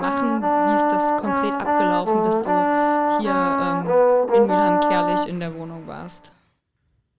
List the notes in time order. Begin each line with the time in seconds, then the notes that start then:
0.00 C#4
0.41 D4
1.23 C#4
1.65 D4
2.04 A3
2.46 D4
3.23 C#4
3.86 B3
4.29 A#3
4.47 D4